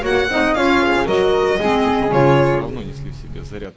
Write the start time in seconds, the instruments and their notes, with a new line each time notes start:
0.00 double bass A#3, clarinet F#4, flute C#5, violin F#5
0.28 double bass C4, clarinet D#4, flute D#5
0.54 double bass C#4, clarinet F4, flute C#5, violin F5
0.82 flute G#4
1.05 double bass F#3, clarinet F#4, flute A#4, violin D#5
1.59 double bass G#3, clarinet C4, flute G#4
2.11 double bass C#3, clarinet F4, violin C#5